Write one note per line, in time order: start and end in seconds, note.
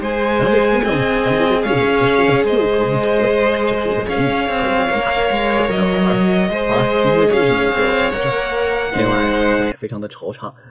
0.00 0.81 G#3
0.00 4.89 G#4
0.00 0.81 C5
0.00 1.62 G#5
0.83 1.64 C4
0.83 1.65 D#5
1.62 2.43 C#4
1.62 2.45 C#5
1.62 2.43 F5
2.43 4.05 G#3
2.43 4.06 C5
2.43 4.08 D#5
4.06 4.48 C#4
4.06 6.49 C#5
4.06 5.70 F5
4.48 4.89 C4
4.89 5.30 A#3
4.89 6.50 A#4
5.30 5.68 G#3
5.68 6.49 F#3
5.68 7.32 D#5
6.49 7.30 G#3
6.49 8.12 G#4
6.49 7.27 C5
7.27 7.72 C#4
7.27 8.89 C#5
7.27 8.11 F5
7.72 8.12 C4
8.11 8.93 A#3
8.11 8.92 A#4
8.11 9.72 F#5
8.92 9.72 G#3
8.92 9.72 D#4
8.92 9.72 C5